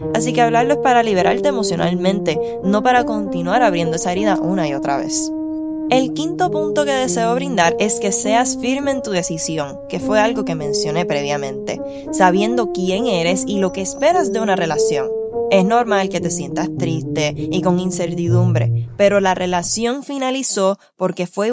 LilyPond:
\new Staff \with { instrumentName = "tuba" } { \time 4/4 \tempo 4 = 102 dis4 ais4 g4 f4 | ais8 c'8 d'8 c'8 d'8 ais8 dis'4~ | dis'2 dis4 gis4 | f4 ais4 c'4 cis'4~ |
cis'4 c'4 gis2 | cis'8 dis'8 f'4 ais8 c'8 cis'4 | g4 a4 ais4 g8 f8 | dis8 c8 d8 dis8 f4 ais,4 | }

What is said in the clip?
Así que hablarlo es para liberarte emocionalmente, no para continuar abriendo esa herida una y otra vez. El quinto punto que deseo brindar es que seas firme en tu decisión, que fue algo que mencioné previamente, sabiendo quién eres y lo que esperas de una relación. Es normal que te sientas triste y con incertidumbre, pero la relación finalizó porque fue